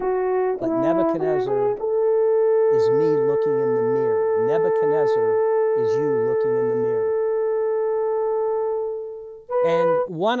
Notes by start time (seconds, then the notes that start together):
0.00 F#4
0.61 E4
1.18 F#4
1.46 G#4
1.79 A4
9.48 B4